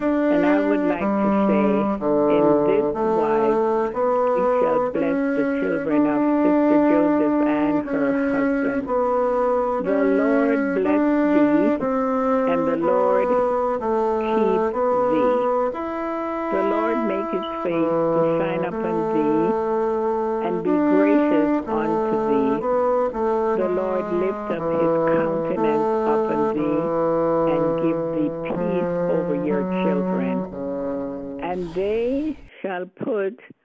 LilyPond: \new Staff \with { instrumentName = "bassoon" } { \time 4/4 \tempo 4 = 61 d'4 g4 d4 a4 | b4 cis'4 d'2 | cis'4 b4 cis'4 d'4 | c'4 b4 a4 b4 |
e'2 e4 a4~ | a4 d'4 a4 b8 a8 | gis4 e4 a4 e4~ | e4 f4 fis4 cis4 | }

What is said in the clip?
And I would like to say, In this wise we shall bless the children of Sister Joseph and her husband. The Lord bless thee, and the Lord keep thee. The Lord make his face to shine upon thee, and be gracious unto thee. The Lord lift up his countenance upon thee, and give thee peace over your children. And they shall put